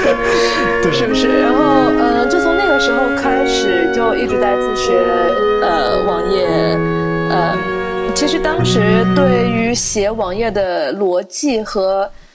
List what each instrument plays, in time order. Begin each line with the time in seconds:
0.00 tuba A#3, cello F4, horn A#4, oboe C#5
1.06 tuba C4, cello D#4, horn G#4, oboe D#5
2.14 tuba C#4, cello C#4, oboe F5
3.21 tuba A#3, horn F#4, oboe F#5
4.28 tuba B3, cello B3, oboe D#5
4.83 tuba A#3
5.34 tuba G#3, horn G#4
5.88 tuba F#3
6.42 tuba E3, oboe C#5
7.49 tuba F#3, cello A#3, horn F#4
8.57 tuba B2, cello F#3, oboe D#5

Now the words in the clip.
是不是？然后，嗯，就从那个时候开始，就一直在自学呃网页。嗯，其实当时对于写网页的逻辑和